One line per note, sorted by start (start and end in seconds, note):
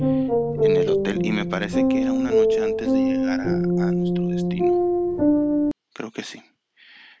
0.00 0.28 C4
0.28 0.57 A#3
0.57 0.86 A3
0.86 1.15 G3
1.15 1.72 F3
1.72 2.29 C4
2.29 2.85 A3
2.85 3.42 C4
3.45 4.59 F3
4.59 5.17 F4
5.18 5.71 D4